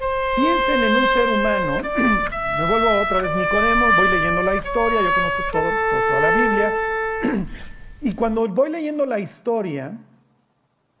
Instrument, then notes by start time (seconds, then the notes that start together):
oboe
0.00 C5
1.83 D5
2.30 E5
3.23 D5
4.64 C#5
5.53 A4